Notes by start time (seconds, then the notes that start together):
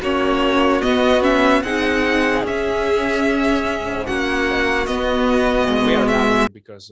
0.00 A#3 C#4 F#4 C#5
0.81 B3 D#5
1.22 C#4 E5
1.62 C4 D#4 G#4 F#5
2.43 C#4 E5
4.06 A#3 F#4 F#5
4.86 B3 D#5
5.68 G#3
6.08 E5